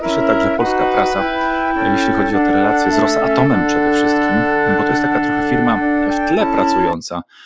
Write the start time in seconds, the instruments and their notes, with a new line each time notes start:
0.00 bassoon C#4, clarinet E4, oboe A#4, flute E5
0.57 bassoon D#4, clarinet F#4, oboe B4, flute F#5
1.16 clarinet E4, bassoon E4, flute G5
1.75 bassoon C#4, oboe A4
2.31 bassoon D4, clarinet D4, flute F#5
2.90 bassoon A3, flute E5
3.18 clarinet C#4
3.48 bassoon D3, clarinet D4, flute F#5
5.79 bassoon D4
6.08 flute G5
6.34 bassoon C#4, clarinet E4, flute A5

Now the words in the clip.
pisze także polska prasa, e, jeśli chodzi o te relacje z Rosatomem przede wszystkim, bo to jest taka trochę firma w tle pracująca